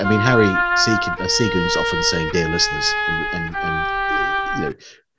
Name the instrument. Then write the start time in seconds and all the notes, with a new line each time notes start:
oboe
0.03 F4
1.17 A#4
2.33 G#4
3.52 G4